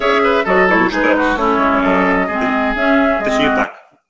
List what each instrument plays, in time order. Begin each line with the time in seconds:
0.00 bassoon C#4, clarinet G#4, oboe C#5, flute E5
0.23 oboe B4
0.44 bassoon F#3, clarinet F#4, oboe A4, flute D#5
0.68 clarinet E4, flute C#5
0.90 bassoon G#3, clarinet D#4, oboe G#4, flute B4
1.16 oboe F#4
1.36 bassoon A3, clarinet C#4, oboe E4, flute C#5
1.57 bassoon G#3
1.83 bassoon F#3, oboe A4, flute D#5
2.27 bassoon G#3, clarinet C4, oboe G#4
2.74 bassoon C#4, clarinet C#4, flute E5
3.19 bassoon G#3, clarinet C4, flute D#5
3.42 oboe F#4